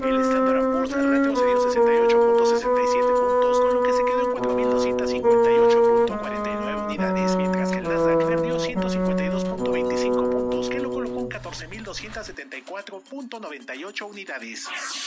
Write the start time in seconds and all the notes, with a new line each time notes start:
0.00 C4
0.89 C#4
1.33 B3
1.74 A#3
2.61 B3
4.36 B2
5.22 A#3
6.08 G#3
6.96 F#3
7.82 E3
8.74 F#3
9.56 B2